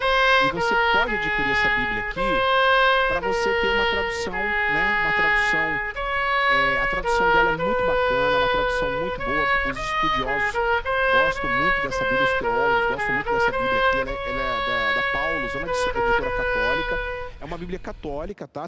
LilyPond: \new Staff \with { instrumentName = "oboe" } { \time 4/4 \tempo 4 = 111 c''4 ais'4 gis'2 | c''2 ais'2 | gis'2. cis''4~ | cis''4 ais'4 b'2~ |
b'4 cis''4 dis''4 gis'8 ais'8 | c''4 cis''4 c''4 ais'4 | gis'8 ais'8 c''4 cis''2~ | cis''4 b'8 ais'8 b'2 | }